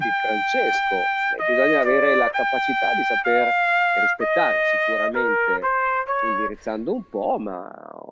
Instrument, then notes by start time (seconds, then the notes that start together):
trumpet
0.00 G5
1.38 D#5
1.84 D5
2.33 G5
3.24 F5
4.19 D#5
5.14 A#4
5.62 C5
6.06 C#5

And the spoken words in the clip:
di Francesco. E bisogna avere la capacità di saper rispettare, sicuramente indirizzando un po', ma